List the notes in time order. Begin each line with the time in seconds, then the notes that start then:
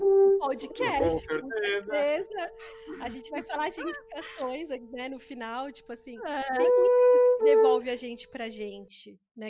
0.00 G4
0.42 A4
6.55 B4
7.40 A4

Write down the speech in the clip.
O podcast, com certeza. A gente vai falar de indicações né, no final, tipo assim, é. tem muita coisa que devolve a gente pra gente, né?